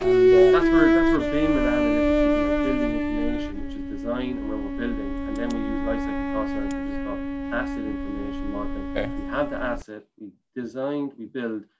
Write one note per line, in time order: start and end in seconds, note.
0.01 0.59 F#4
0.59 1.18 E4
1.18 3.53 D4
3.53 9.77 C#4